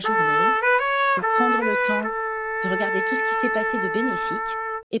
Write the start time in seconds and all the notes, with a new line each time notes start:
0.04 A4
0.62 B4
0.79 C#5
1.22 A4
1.61 B4
2.03 A4